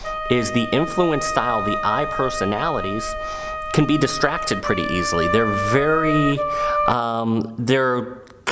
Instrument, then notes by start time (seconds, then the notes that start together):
flute
0.03 D#5
4.62 D5
5.75 D#5
6.36 D5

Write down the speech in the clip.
is the influence style, the I personalities can be distracted pretty easily. They're very, um, they're